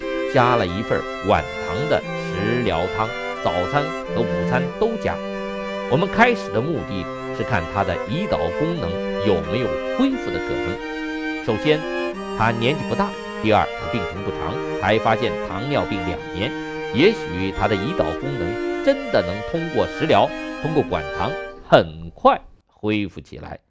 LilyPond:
<<
  \new Staff \with { instrumentName = "violin" } { \time 4/4 \tempo 4 = 89 c''8 d''8 e''4 f''4 g''4 | f''4 e''4 d''2~ | d''2 e''2 | c''4 d''4 dis''4 f''4 |
g''4 gis''4 ais''2 | f''4 dis''2 f''4 | g''2 f''8 dis''8 f''4~ | f''4 g''4 gis''4 g''4 | }
  \new Staff \with { instrumentName = "violin" } { \time 4/4 g'4 c''2.~ | c''8 d''4 c''4. b'4~ | b'2 c''2~ | c''4 b'4 c''4 ais'4~ |
ais'4 c''8 d''8 dis''2 | d''4 ais'4 c''4 ais'4~ | ais'1 | d''4 dis''2 d''4 | }
  \new Staff \with { instrumentName = "viola" } { \time 4/4 e'8 f'8 g'4 a'4 g'4 | a'8 g'4. a'4 g'4~ | g'1 | a'4 g'2 f'4 |
dis'4. f'8 g'8 gis'8 ais'4~ | ais'8 gis'8 g'4 gis'4 d'4 | dis'2 g'4 f'4 | ais'2 dis'8 c'8 g'4 | }
  \new Staff \with { instrumentName = "cello" } { \time 4/4 c'2 a4 e4 | a8 b8 c'4 f4 g4~ | g2 c4 c'8 b8 | a4 g4 c'4 d'4 |
dis'4 c'4 g4. gis8 | ais4 dis4 gis4 ais4 | dis2 dis'4 d'4 | ais4 dis'8 d'8 c'4 ais4 | }
>>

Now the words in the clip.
加了一份管糖的食疗汤，早餐和午餐都加。我们开始的目的是看他的胰岛功能有没有恢复的可能。首先，他年纪不大；第二，他病程不长，才发现糖尿病两年，也许他的胰岛功能真的能通过食疗、通过管糖很快恢复起来。